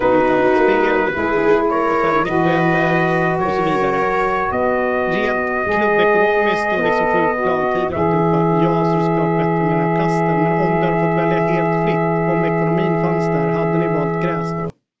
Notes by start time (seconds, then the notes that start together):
0.00 B3 D#4 F#4 B4
0.55 A#3
1.12 G#3 E4 G#4
1.69 A#4 C#5
2.24 E3 F#4 B4 D#5
3.38 F#3 A#4 C#5
4.51 B3 B4 D#5
5.65 G#3 G#4
6.76 B3 A4
7.35 F#4
7.91 E3 G#4 E5